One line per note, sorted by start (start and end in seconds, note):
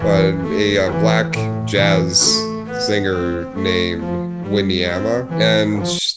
0.00 0.43 E3
0.43 0.87 A3
0.90 1.34 E3
1.34 1.77 A2
1.77 2.21 E3
2.24 2.67 A3
2.67 3.11 B3
3.12 3.55 C4
3.55 4.00 A3
4.00 4.43 F3
4.43 4.87 G3
4.89 5.29 C4
5.29 5.74 E3
5.79 5.99 F3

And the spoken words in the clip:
But a, a black jazz singer named Whitney Amma, and